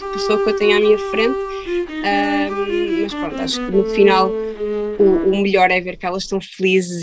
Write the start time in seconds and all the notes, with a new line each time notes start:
0.00 G4
0.60 F#4
0.82 G4
1.66 F4
1.88 D#4
2.09 D4
2.49 G4
2.69 F4
2.88 E4
3.11 D4
3.30 C4
3.52 B3
3.72 A3
4.55 G#3
5.00 E3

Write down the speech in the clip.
de pessoa que eu tenho à minha frente. Um, mas pronto, acho que no final o, o melhor é ver que elas estão felizes